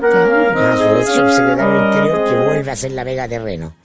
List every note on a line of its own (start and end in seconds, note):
0.00 0.52 A#3
0.00 0.54 C#4
0.00 0.79 A#4
0.00 0.27 F#5
0.28 0.53 F5
0.53 1.05 C4
0.53 1.06 D#4
0.53 1.04 D#5
0.79 1.57 G#4
1.04 1.58 C#4
1.04 2.11 C#4
1.04 1.57 F5
1.57 2.09 G3
1.57 2.09 A#4
1.57 2.62 D#5
2.09 2.61 G#3
2.09 2.63 C4
2.09 2.65 G#4